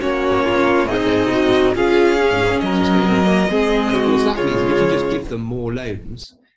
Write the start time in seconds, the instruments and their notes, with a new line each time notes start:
0.00 cello A#3, viola C#4, violin F#4 C#5
0.44 violin F4
0.86 cello C4, violin D#4 D#5, viola G#4
1.31 viola F#4
1.74 cello C#4, viola F4, violin G#4 F5
2.18 viola C#4
2.59 cello F#3, violin A#4 D#5
3.06 viola C4
3.25 viola A#3
3.50 cello G#3, viola C4, violin G#4
3.93 violin F#4
4.33 cello C#3, viola G#3, violin F4 C#5